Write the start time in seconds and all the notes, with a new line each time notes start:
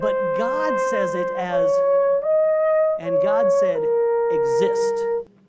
0.00 C5
1.49 C#5
2.22 D#5
3.02 C#5
3.74 A#4